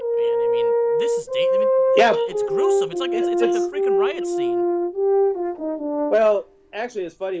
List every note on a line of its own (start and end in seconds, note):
0.00 1.23 A#4
1.27 2.08 C5
2.08 2.28 A#4
2.30 2.47 G#4
2.47 2.88 G4
2.91 3.72 F4
3.72 4.13 G4
4.14 4.93 F4
4.93 5.34 G4
5.34 5.55 F4
5.58 5.78 D#4
5.78 6.19 D4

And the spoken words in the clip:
Man, I mean, this is da- I mean, yeah, it's gruesome. It's like it's, it's, it's like the freaking riot scene. Well, actually, it's funny.